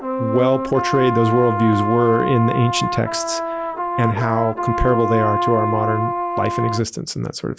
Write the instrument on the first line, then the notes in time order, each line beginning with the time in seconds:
trombone
0.00 C4
0.74 F4
3.04 E4
3.76 F4
4.19 E4
4.56 F4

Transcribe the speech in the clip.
well portrayed those worldviews were in the ancient texts, and how comparable they are to our modern life and existence and that sort of